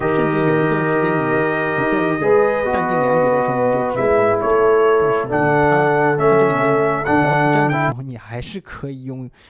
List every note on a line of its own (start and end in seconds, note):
0.00 1.75 D#3
0.00 2.20 G4
0.00 2.21 A#4
0.00 3.94 D#5
1.77 2.19 D#4
2.19 2.63 G#3
2.19 2.65 G#4
2.19 4.43 B4
2.64 3.96 B3
2.64 3.97 F#4
3.95 4.41 G#3
3.95 5.28 E4
3.95 4.39 E5
4.40 5.31 A3
4.40 7.92 A4
4.40 5.29 C#5
5.28 6.17 D3
5.28 6.16 D4
5.28 6.18 F#5
6.16 7.06 A3
6.16 7.05 C#4
6.16 7.04 E5
7.04 7.92 D3
7.04 7.72 D4
7.04 7.68 F#5
7.68 7.92 E4
7.68 7.90 G5